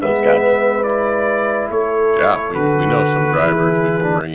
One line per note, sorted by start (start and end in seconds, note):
0.00 1.69 G#3
0.00 0.84 B3
0.00 1.69 B4
0.00 0.83 E5
0.83 2.53 E4
0.83 1.67 D5
1.69 2.54 A3
1.69 3.39 A4
1.69 2.54 C#5
2.53 3.38 D3
2.53 3.37 F#4
2.53 4.21 B4
3.37 4.21 E3
3.37 4.00 E4
3.37 4.21 G#4
4.01 4.21 D4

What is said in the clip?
those guys. Yeah, we we know some drivers we can bring